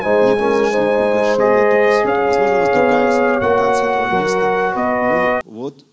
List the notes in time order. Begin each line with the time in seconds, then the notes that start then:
0.00 G#3 D#4 C5 G#5
0.39 C#4 A#4
0.71 D#4 C5
1.38 G#4 D#5
2.04 C#4 C#5 F5
2.73 B3
3.40 A#3 F#4 F#5
4.09 F#3 A#4
4.73 B3 B4 D#5